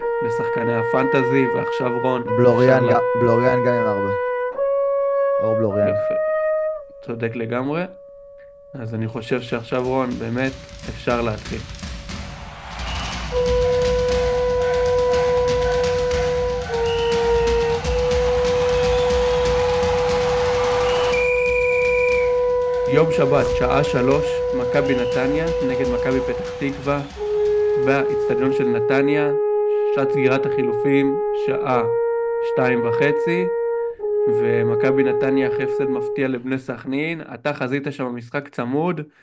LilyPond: \new Staff \with { instrumentName = "horn" } { \time 4/4 \tempo 4 = 53 ais'2 b'2 | cis''4 dis''4 cis''2~ | cis''2.~ cis''8. b'16~ | b'2~ b'8. ais'4 b'16~ |
b'1~ | b'1 | gis'1 | ais'2 gis'2 | }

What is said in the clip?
לשחקני הפנטזי, ועכשיו רון, בלוריאן, לה... בלוריאן גם עם ארבע. אור בלוריאן. יפה, צודק לגמרי. אז אני חושב שעכשיו רון, באמת אפשר להתחיל. יום שבת, שעה שלוש, מכבי נתניה נגד מכבי פתח תקווה באצטדיון של נתניה, שעת סגירת החילופים, שעה שתיים וחצי, ומכבי נתניה אחרי הפסד מפתיע לבני סכנין, אתה חזית שם משחק צמוד,